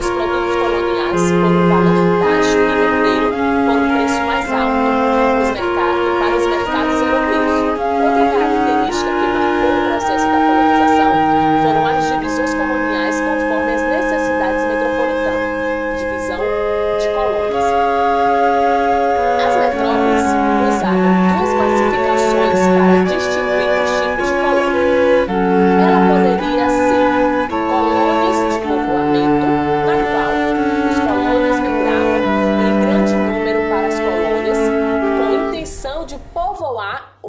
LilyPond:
<<
  \new Staff \with { instrumentName = "flute" } { \time 4/4 \tempo 4 = 54 cis''4 c''4 dis''4 f''4~ | f''4 cis''4 dis''4 f''8 fis''8 | gis''4 g''2 gis''4~ | gis''2~ gis''8. dis''4 f''16~ |
f''4.~ f''16 fis''4 a''4~ a''16~ | a''8. gis''2 fis''4 gis''16~ | gis''8. a''4 fis''2~ fis''16~ | fis''4 e''2. | }
  \new Staff \with { instrumentName = "violin" } { \time 4/4 ais'4 gis'2~ gis'8 ais'8 | c''4 ais'4. gis'4. | ais'2. c''4~ | c''2.~ c''8. cis''16~ |
cis''2.~ cis''16 b'8 cis''16~ | cis''8. d''4 cis''8 b'8 a'4 b'16~ | b'8. cis''4 a'2~ a'16 | b'2 a'4. g'8 | }
  \new Staff \with { instrumentName = "clarinet" } { \time 4/4 f'2 dis'4 cis'4 | c'4 f'4 dis'4 cis'8 dis'8 | f'4 dis'2.~ | dis'2~ dis'8. gis'4~ gis'16~ |
gis'4.~ gis'16 cis'4 fis'4~ fis'16~ | fis'4.~ fis'16 f'4 cis'4 d'16~ | d'8. e'4 d'2~ d'16~ | d'2. cis'4 | }
  \new Staff \with { instrumentName = "cello" } { \time 4/4 ais4 f4 c'4 cis'4 | a4 ais4 c'4 cis'4 | d'4 dis'4 dis4 gis4~ | gis2.~ gis8. cis'16~ |
cis'4~ cis'16 b8 a8 gis8 fis8 gis8 a16~ | a16 fis8 b4 cis'4 fis4 b16~ | b8. a4~ a16 d4 d'8 cis'8 | b8 a8 g4 a2 | }
>>